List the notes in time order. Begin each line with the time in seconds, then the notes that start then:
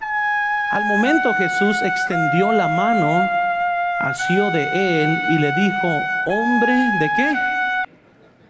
0.00 G#5
1.04 F#5
2.10 F5
4.18 F#5
6.29 G#5
7.33 F#5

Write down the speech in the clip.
Al momento Jesús extendió la mano, asió de él y le dijo, hombre, ¿de qué?